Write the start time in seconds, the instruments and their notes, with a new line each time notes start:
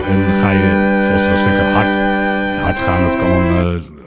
0.00 double bass G3, cello D4, violin B4 G5
2.73 double bass C4, cello E4, violin C5